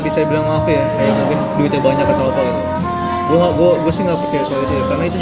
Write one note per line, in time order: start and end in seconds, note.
0.00 1.68 D#4
1.68 2.24 D4
2.26 2.83 D#4
2.83 3.39 F4
3.39 3.94 D#4
3.94 4.51 D4
4.51 5.07 C4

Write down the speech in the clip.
bisa dibilang maaf ya kayak mungkin duitnya banyak atau apa gitu. Gue gue gue sih nggak percaya soal itu ya karena itu